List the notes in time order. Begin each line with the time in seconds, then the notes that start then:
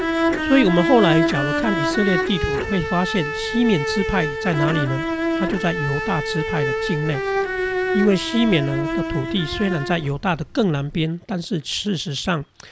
0.00 E4
0.36 D#4
0.66 E4
1.32 D4
1.63 E4
1.94 F#4
2.26 G#4
2.61 A4
4.53 E4
4.71 D4
4.86 E4
5.54 A4
7.13 G4
7.45 F#4
8.07 E4
9.37 F4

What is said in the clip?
所以，我们后来假如看以色列地图，会发现西缅支派在哪里呢？他就在犹大支派的境内。因为西缅呢的土地虽然在犹大的更南边，但是事实上，